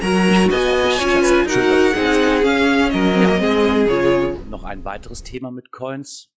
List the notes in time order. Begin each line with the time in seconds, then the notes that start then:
0.00 F#3 F#4 A#4 A#5
0.50 B3 D#5 G#5
0.98 C#4 F4 C#5
1.21 B4
1.44 D#4 F#4 A#4 F#5
1.93 C4 D#4 G#4
2.41 C#4 F5
2.90 F#3 A#4 D#5
3.13 C4
3.28 A#3
3.38 G#3 C4 G#4
3.85 C#3 F4 C#5